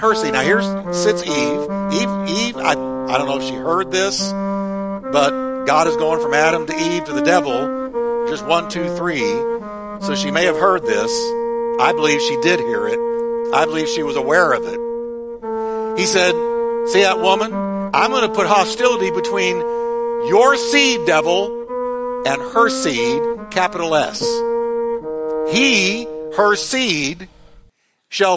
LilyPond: \new Staff \with { instrumentName = "bassoon" } { \time 4/4 \tempo 4 = 72 a8 g8 f8 d8 g4 c4~ | c4 g4 c'4 ais4 | dis'8 d'8 c'8 ais8 gis8 f8 ais8 gis8 | g8 dis8 ais2.~ |
ais2~ ais8 a4 ais8~ | ais8 a8 g8 a4 ais4.~ | ais2 b4 c'8 ais8 | gis4 ais4 dis2 | }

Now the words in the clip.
her seed. Now here sits Eve. Eve, Eve, I, I don't know if she heard this, but God is going from Adam to Eve to the devil, just one, two, three. So she may have heard this. I believe she did hear it. I believe she was aware of it. He said, see that woman? I'm going to put hostility between your seed, devil, and her seed, capital S. He, her seed, shall